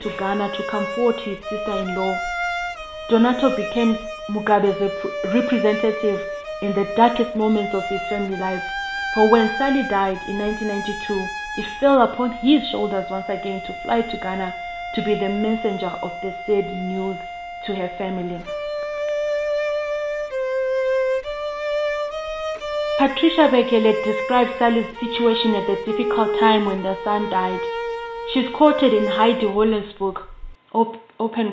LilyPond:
\new Staff \with { instrumentName = "violin" } { \time 4/4 \tempo 4 = 65 cis''4. dis''8 f''4 dis''4~ | dis''4 d''2 dis''4 | f''4 g''2 gis''4~ | gis''4 f''2.~ |
f''1 | d''2 c''4 d''4 | dis''8 d''8 c''2 ais'4 | gis'4 ais'2 c''4 | }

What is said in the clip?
to Ghana to comfort his sister in law. Donato became Mugabe's rep- representative in the darkest moments of his family life. For when Sally died in 1992, it fell upon his shoulders once again to fly to Ghana to be the messenger of the sad news to her family. Patricia Bekele describes Sally's situation at the difficult time when their son died. She's quoted in Heidi Holland's book, Open